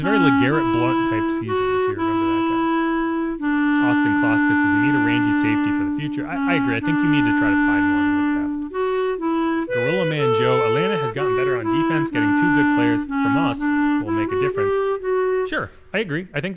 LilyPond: \new Staff \with { instrumentName = "clarinet" } { \time 4/4 \tempo 4 = 124 cis'4 e'2 fis'4 | e'2. d'4~ | d'1~ | d'4 cis'4 d'2~ |
d'2 fis'4 e'4 | b'4 a'2 fis'4 | e'4 d'2 cis'4 | d'4 e'8 fis'8 g'4 fis'4 | }